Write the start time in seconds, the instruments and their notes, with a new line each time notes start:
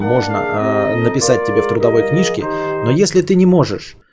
0.00 tuba A#3, trombone D4, horn A#4, trumpet F#5
0.29 horn G#4, trumpet F5
0.59 tuba C4, trombone D#4, horn G4, trumpet D#5
0.90 horn A4
1.19 tuba A#3, trombone F4, horn A#4, trumpet D5
1.49 tuba G#3
1.79 tuba G3, trombone A#3, trumpet D#5
2.09 tuba F3, horn G#4
2.38 tuba D#3, trombone D#4, horn G4, trumpet C5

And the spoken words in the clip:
можно э, написать тебе в трудовой книжке, но если ты не можешь